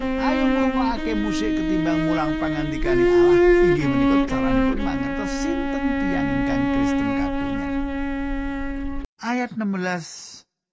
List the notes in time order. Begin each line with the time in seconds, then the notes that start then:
0.00 C4
0.96 D#4
2.84 F4
3.80 C#4
4.29 C4
4.77 C#4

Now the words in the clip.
ayo ngrungokake musik ketimbang mulang pangandikane Allah. Inggih menika caranipun mangertos sinten tiyang ingkang Kristen kadonyan. Ayat 16